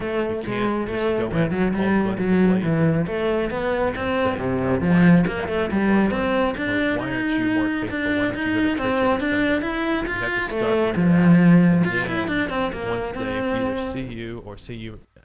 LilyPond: \new Staff \with { instrumentName = "cello" } { \time 4/4 \tempo 4 = 137 a4 gis4 a4 e8 fis8 | g4 fis4 e4 a4 | b4 c'4 c4 f4 | ais8 a8 g4 c'4 d'4 |
dis'2 d'4 dis'4 | c'4 d'4 e'4 f'4 | a4 f2 f'8 e'8 | d'8 c'8 ais4 c'2 | }